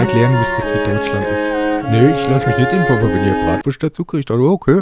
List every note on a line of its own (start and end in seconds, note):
0.00 0.60 F#3
0.00 0.32 F#4
0.00 1.21 C#5
0.00 0.61 A#5
0.32 0.61 F4
0.61 1.81 G#3
0.61 0.91 D#4
0.61 1.51 G#5
0.91 1.21 C#4
1.21 1.80 D#4
1.21 1.81 C5
1.51 1.81 F#5
1.80 2.41 C#3
1.80 2.40 C#4
1.80 3.61 G#4
1.80 3.02 F5
2.44 3.00 C#4
2.44 3.01 F4
3.00 3.60 C4
3.00 3.61 D#4
3.00 3.61 G#5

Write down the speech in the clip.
erklären müsstest, wie Deutschland ist. Nee, ich lasse mich nicht impfen, aber wenn ihr Bratwurst dazu kriegt, dann okay.